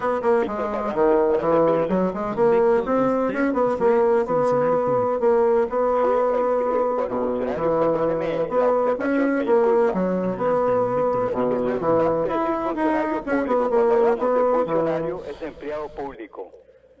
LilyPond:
\new Staff \with { instrumentName = "bassoon" } { \time 4/4 \tempo 4 = 127 b8 ais8 gis4 dis4 e4 | fis8 gis8 ais4 c'4 cis'8 b8 | ais4 b2 ais4 | b2. b,4 |
e2 b4 cis'4 | ais4 fis4 b2 | b,4 e4 e'4 dis'4 | cis'8 b8 ais4 b4 e4 | }